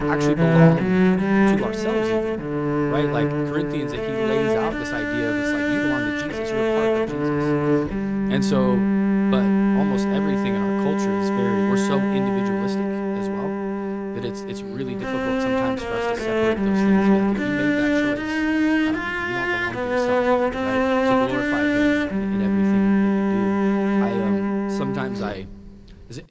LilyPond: \new Staff \with { instrumentName = "cello" } { \time 4/4 \tempo 4 = 76 d8 e8 fis8 g8 a4 d4~ | d4 a4 d'2 | a4 d4 g2~ | g1~ |
g2. c'4 | ais8 a8 g4 d'4 dis'4 | f'4 b4 c'4 d'4 | g1 | }